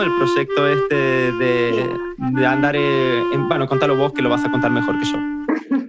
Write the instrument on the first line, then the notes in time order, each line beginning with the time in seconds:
clarinet
0.00 F4
0.46 G4
0.90 F4
2.18 C4
2.31 D4
2.73 F4
3.69 G4
4.11 D4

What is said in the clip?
El proyecto este de, de andar, en, bueno, contalo vos que lo vas a contar mejor que yo.